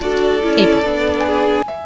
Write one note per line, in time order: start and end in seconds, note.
0.00 0.43 D4
0.00 0.41 F#4
0.00 1.26 A4
0.00 1.62 D5
0.41 0.83 C#4
0.41 0.83 E4
0.83 1.62 B3
0.83 1.62 D4
1.26 1.62 G#4